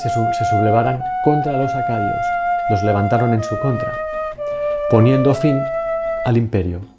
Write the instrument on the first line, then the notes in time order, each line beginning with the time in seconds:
flute
0.00 F5
0.97 F#5
1.44 F5
3.37 D#5
4.36 D5
5.33 E5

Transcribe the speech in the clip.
se sublevaran contra los acadios, los levantaron en su contra, poniendo fin al imperio